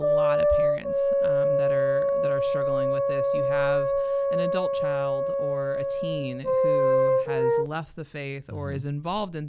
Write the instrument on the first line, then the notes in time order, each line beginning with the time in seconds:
horn
0.00 D5
0.82 C#5
6.44 C5
7.26 A#4